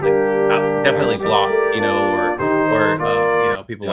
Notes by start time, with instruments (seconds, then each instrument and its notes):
0.00 tuba G3, trombone A#3, horn D4, trumpet G4
1.19 trombone G4, horn A#4, trumpet D5
1.48 tuba A3
1.77 tuba A#3, trombone D4, horn F4
2.37 tuba D#3, trombone D#4, horn G4, trumpet C5
2.67 horn A4
2.98 tuba A#3, trombone F4, horn A#4, trumpet D5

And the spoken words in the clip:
Like definitely 100%. block, you know, or or uh, you know, people Yeah.